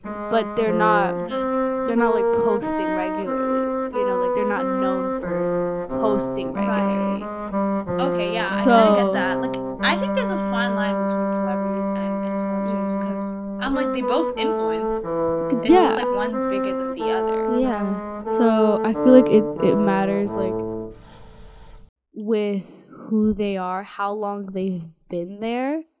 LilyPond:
\new Staff \with { instrumentName = "bassoon" } { \time 4/4 \tempo 4 = 92 gis4 f4 c'4 ais4 | dis'4 c'4 b4 c'4 | f4 c4 g4 gis8 g8 | f4 g4 c4 g4~ |
g1~ | g4 c'8 b8 a4 e4 | a8 b8 c'4 a4 gis4 | a4 d4 e4 a,4 | }